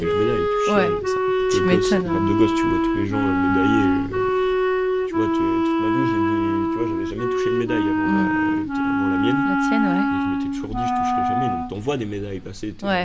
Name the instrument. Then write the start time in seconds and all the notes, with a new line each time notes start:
clarinet
0.00 G#4
1.01 F#4
2.04 E4
3.07 C#4
4.09 F#4
5.09 E4
7.14 F#4
7.65 D#4
8.65 C#4
10.69 B3